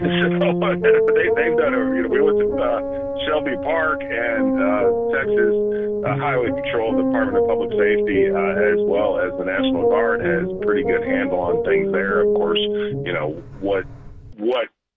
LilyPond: \new Staff \with { instrumentName = "tuba" } { \time 4/4 \tempo 4 = 144 f2 a4 ais4 | c'4 gis4 cis'2~ | cis'2~ cis'8 c'4 ais8~ | ais8 gis2 cis4 cis'8~ |
cis'8 c'4 ais4 gis4 g8~ | g8 gis4 cis'4. c'8 ais8~ | ais8 f8 fis8 gis8 ais8 c'8 cis'8 ais8 | g4 gis2 cis4 | }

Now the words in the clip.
so they, they've done a, you know, we went to uh, Shelby Park and uh, Texas uh, Highway Patrol, the Department of Public Safety, uh, as well as the National Guard has pretty good handle on things there. Of course, you know, what, what